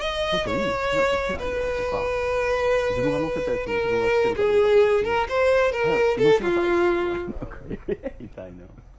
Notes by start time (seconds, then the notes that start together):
0.00 D#5
0.46 C#5
1.38 B4
3.66 A#4
4.35 G#4
5.04 A#4
5.28 C5
5.71 A#4
6.18 A4
6.41 F4